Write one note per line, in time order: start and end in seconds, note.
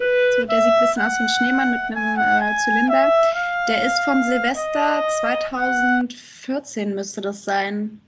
0.00 0.46 B4
0.47 0.95 E5
0.96 1.92 F#5
1.94 2.16 G#5
2.16 2.40 F#5
2.40 2.88 G#5
2.88 3.33 E5
3.33 4.53 F5
4.53 5.49 D#5
5.55 6.01 F#5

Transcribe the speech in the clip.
So, der sieht ein bisschen aus wie ein Schneemann mit einem äh, Zylinder. Der ist von Silvester 2014 müsste das sein.